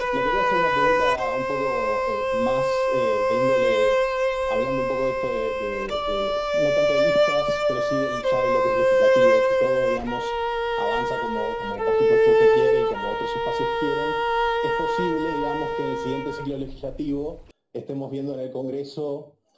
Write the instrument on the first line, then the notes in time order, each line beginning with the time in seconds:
violin
0.00 B4
1.18 C5
5.89 D5
8.23 C5
10.05 A#4
11.77 A4
12.93 A#4